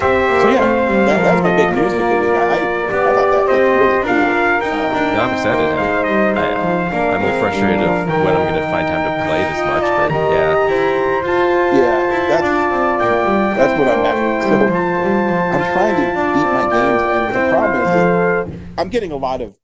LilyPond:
<<
  \new Staff \with { instrumentName = "trumpet" } { \time 4/4 \tempo 4 = 104 e''4 f''4. dis''8 d''4~ | d''2 dis''4 f''4 | g''2 f''8 dis''8 f''4~ | f''2 g''2~ |
g''4 a''8 ais''2 a''8~ | a''2~ a''8 g''4.~ | g''4. a''2~ a''8~ | a''4 g''4. f''4. | }
  \new Staff \with { instrumentName = "flute" } { \time 4/4 c''2 ais'8 a'8 ais'4~ | ais'4 d''4 c''4 ais'4~ | ais'4 c''2. | ais'1~ |
ais'8 dis''8 d''8 dis''4 c''4.~ | c''4. d''2 c''8~ | c''1 | d''2 c''2 | }
  \new Staff \with { instrumentName = "horn" } { \time 4/4 g'4 c'4 f'2~ | f'4 g'2 f'4 | dis'1 | d'8 c'8 d'4 dis'2~ |
dis'8 f'4 g'2 f'8~ | f'2.~ f'8 e'8 | d'8 e'4 f'2~ f'8~ | f'2 e'4 a'4 | }
  \new Staff \with { instrumentName = "double bass" } { \time 4/4 c'8 ais8 a8 g8 f4 ais4~ | ais4 b4 c'4 d'4 | dis'8 d'8 c'8 ais8 gis8 g8 gis8 f8 | ais8 gis8 g8 f8 dis2 |
dis'4. dis4 e'4 f'8~ | f'4 e'8 d'8 c'8 ais8 g8 c'8 | ais8 a8 g8 f8 g8 f8 f'8 e'8 | d'8 c'8 ais4 c'4 f4 | }
>>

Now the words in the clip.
So yeah, that that's my big news of the week. I I, I thought that looked really cool. Um, No, I'm excited. I'm I I'm a little frustrated of when I'm going to find time to play this much, but yeah. yeah, that's that's what I'm at. So I'm trying to beat my games, and the problem is, is I'm getting a lot of.